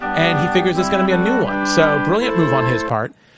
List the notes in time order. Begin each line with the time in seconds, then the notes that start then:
0.00 G2 B3 D4 G4
0.71 G3 C4 E4
1.08 F#4 A4
1.43 D4 G4 B4
2.16 A3 E4 A4 C5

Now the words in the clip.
And he figures it's going to be a new one. So brilliant move on his part.